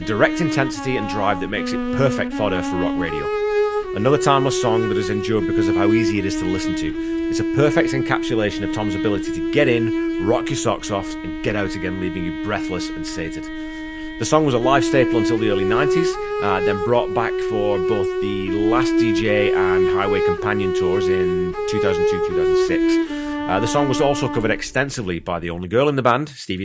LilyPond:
\new Staff \with { instrumentName = "viola" } { \time 4/4 \tempo 4 = 78 dis'4 cis'4 b4 cis'4 | gis'4 fis'2 e'4 | dis'4 e'2 dis'4 | e'2 dis'2~ |
dis'2. e'4 | fis'4 gis'4 fis'2 | e'4 fis'4 gis'8 fis'4. | gis'4 fis'8 e'8 d'2 | }